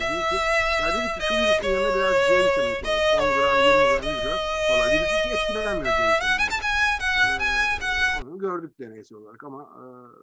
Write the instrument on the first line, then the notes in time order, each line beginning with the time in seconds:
violin
0.00 E5
1.19 D#5
1.62 C#5
2.84 D#5
3.19 C#5
4.02 D#5
5.84 E5
6.20 F#5
6.38 G#5
6.50 A5
6.62 G#5
6.99 F#5
7.39 G#5
7.80 F#5